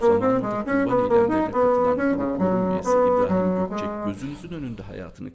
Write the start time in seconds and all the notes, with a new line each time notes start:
0.00 A#3
0.19 C4
0.41 G#3
0.65 C#4
0.88 B3
1.08 A#3
1.28 D#4
1.52 B3
1.96 C#4
2.16 C#3
2.38 F#3
2.83 B3
3.28 F#3
3.69 G#3